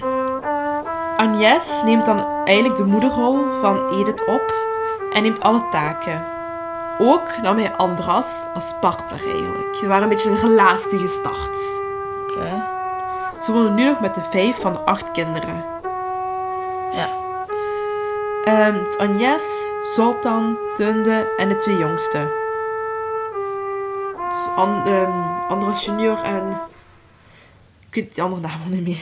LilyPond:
\new Staff \with { instrumentName = "trombone" } { \time 4/4 \tempo 4 = 72 c'8 d'8 e'4 d'4 c'8 d'8 | c'4 a'4 g'8 f'8 e'4~ | e'2. g'4 | a'4 g'2 fis'4 |
e'4. dis'8 e'4 fis'4~ | fis'4 gis'2.~ | gis'4 a'2. | g'4 f'2 e'4 | }